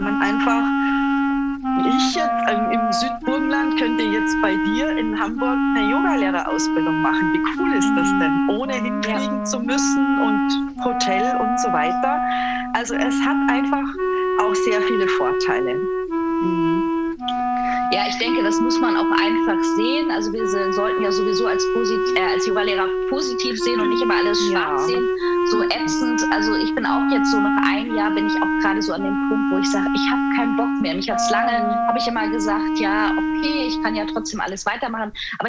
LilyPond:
\new Staff \with { instrumentName = "clarinet" } { \time 4/4 \tempo 4 = 56 cis'4. c'8 ais4 dis'4~ | dis'4 cis'4 dis'4 cis'4 | gis4 cis'4 b2 | cis'4 fis'2 e'4 |
b4 e'2 fis'4~ | fis'2 f'4 fis'8 f'8 | dis'4 cis'4 dis'4 cis'4~ | cis'4 ais4 dis'2 | }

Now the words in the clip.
man einfach ich jetzt ähm, im Südburgenland könnte jetzt bei dir in Hamburg eine Yogalehrerausbildung machen. Wie cool ist mhm. das denn? Ohne hinfliegen ja. zu müssen und Hotel und so weiter. Also es hat einfach auch sehr viele Vorteile. Mhm. Ja, ich denke, das muss man auch einfach sehen. Also wir sollten ja sowieso als, Posit äh, als Yogalehrer positiv sehen und nicht immer alles schwarz ja. sehen, so ätzend. Also ich bin auch jetzt so nach einem Jahr bin ich auch gerade so an dem Punkt, wo ich sage, ich habe keinen Bock mehr. Mich hat es lange, mhm. habe ich immer gesagt, ja, okay, ich kann ja trotzdem alles weitermachen. Aber